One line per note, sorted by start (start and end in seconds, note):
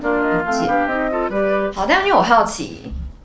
0.00 0.44 A#3
0.00 0.43 D4
0.00 0.67 F4
0.00 0.21 D5
0.21 0.42 D#5
0.45 0.66 A3
0.45 0.68 C4
0.45 0.86 F5
0.66 0.85 B3
0.66 0.89 D4
0.66 1.10 G4
0.85 1.28 C4
0.85 1.10 D#4
0.85 1.29 D#5
1.10 1.31 F4
1.10 1.29 A4
1.29 1.72 G3
1.29 1.74 G4
1.29 1.72 B4
1.29 1.74 D5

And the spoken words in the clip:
理解。好，但因为我好奇。